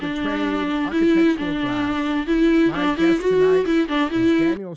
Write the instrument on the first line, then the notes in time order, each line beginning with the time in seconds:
viola
0.00 D4
0.91 E4
1.37 D4
2.26 E4
2.75 D4
2.97 E4
3.19 F#4
3.65 E4
3.88 D4
4.10 E4